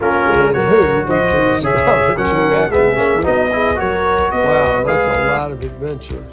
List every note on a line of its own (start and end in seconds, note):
0.00 0.27 A#3
0.00 0.53 C#4
0.00 0.51 F4
0.00 0.52 A#4
0.27 0.54 G#3
0.52 1.07 F#3
0.52 1.61 F#4
0.52 1.06 A#4
0.52 1.06 C#5
1.06 1.34 F3
1.06 1.60 C5
1.06 1.63 D#5
1.34 1.61 D#3
1.61 2.15 C#3
1.61 2.16 G#4
1.61 2.15 C#5
1.61 2.17 E5
2.16 2.69 F#3
2.16 2.70 C#4
2.16 2.69 A#4
2.16 2.71 F#5
2.69 2.96 G#3
2.69 2.95 B3
2.69 3.23 G#4
2.69 3.25 E5
2.95 3.24 A#3
2.95 3.22 C#4
3.23 3.80 B3
3.23 3.50 D#4
3.23 3.50 F#4
3.23 3.79 D#5
3.52 3.75 E4
3.52 3.78 G#4
3.75 4.32 F#3
3.75 4.83 F#4
3.75 4.32 A#4
3.75 4.31 C#5
4.31 4.86 B3
4.31 5.39 B4
4.31 4.85 D#5
4.86 5.39 G#3
4.86 5.39 G#4
4.86 5.39 F5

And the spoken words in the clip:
and who we can discover true happiness with. Wow, that's a lot of adventure.